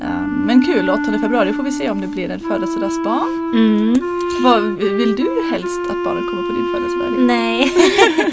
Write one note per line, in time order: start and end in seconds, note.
0.00 2.40 D4
2.40 3.98 E4
3.98 4.78 F4
4.78 5.18 G4
5.18 5.58 E4
5.59 7.99 F4